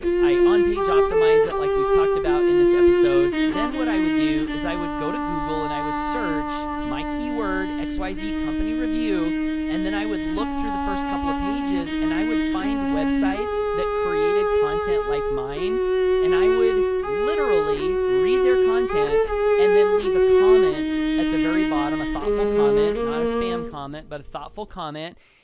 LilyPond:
\new Staff \with { instrumentName = "viola" } { \time 4/4 \tempo 4 = 81 f'4 g'8 a'8 g'4 f'4~ | f'8 dis'16 d'16 dis'4 d'2~ | d'2. dis'4~ | dis'2 cis'2 |
dis'4 cis'4 gis'2~ | gis'4 fis'2 gis'4 | fis'4. gis'16 a'16 gis'4 fis'4 | dis'2 gis4 ais4 | }